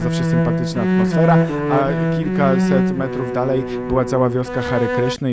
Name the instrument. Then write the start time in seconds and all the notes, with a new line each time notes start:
cello
0.00 E3
0.75 F#3
1.11 E3
1.48 D3
1.86 E3
2.24 F#3
2.98 B2
4.44 B3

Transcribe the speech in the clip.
zawsze sympatyczna atmosfera, a kilkaset metrów dalej była cała wioska Hary Kryszny